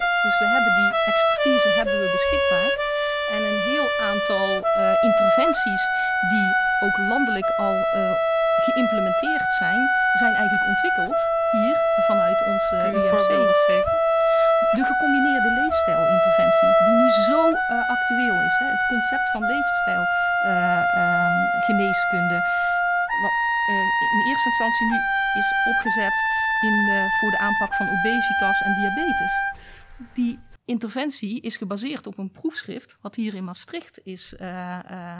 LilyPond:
\new Staff \with { instrumentName = "clarinet" } { \time 4/4 \tempo 4 = 65 f''4 e''8 d''8 cis''4 d''4~ | d''4 e''4 fis''2 | e''2 fis''2 | e''2 d''4 e''4 |
fis''4 e''2 fis''4~ | fis''4 f''2.~ | f''4 ais''2 g''4 | a''2 g''2 | }